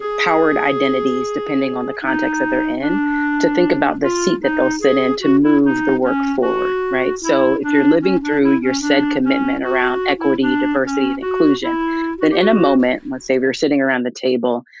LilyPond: \new Staff \with { instrumentName = "clarinet" } { \time 4/4 \tempo 4 = 150 gis'1~ | gis'4 dis'2 d'4~ | d'2 f'4 dis'4 | gis'4 fis'8 e'8 dis'4 cis'4 |
fis'2 e'4 d'4 | cis'8 d'8 e'8 cis'8 d'4 cis'4 | fis'4. e'8 d'4 cis'4 | fis'4 e'4. fis'16 g'16 fis'4 | }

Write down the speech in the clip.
powered identities depending on the context that they're in to think about the seat that they'll sit in to move the work forward right? So if you're living through your said commitment around equity diversity and inclusion then in a moment, let's say we're sitting around the table